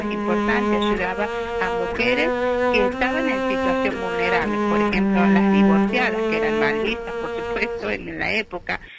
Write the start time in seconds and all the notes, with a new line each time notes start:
0.00 G#3
0.97 A#3
1.97 B3
2.92 C4
3.93 A#3
4.43 G#3
4.94 G3
5.88 A3
6.88 A#3